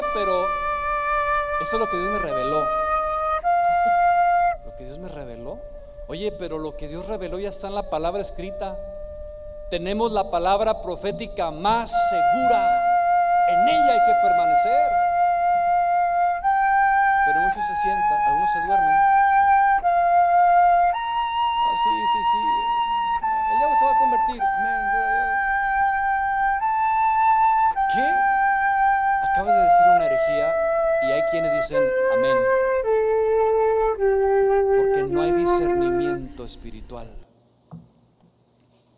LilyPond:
\new Staff \with { instrumentName = "flute" } { \time 4/4 \tempo 4 = 53 d''2 dis''4 f''4 | d''1~ | d''2~ d''8 f''4.~ | f''2~ f''8 g''4 gis''8~ |
gis''8 g''4 f''4 ais''4.~ | ais''8 a''4 g''2 a''8~ | a''8 g''4. f''8 e''4. | c''4 a'4 g'4 f'4 | }